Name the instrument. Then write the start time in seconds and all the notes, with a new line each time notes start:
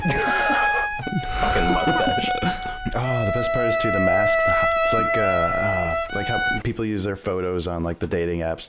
violin
0.00 G#5
1.01 F#5
3.03 E5
6.08 F#5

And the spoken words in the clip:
fucking mustache. Oh, the best part is too the masks. It's like uh, uh, like how people use their photos on like the dating apps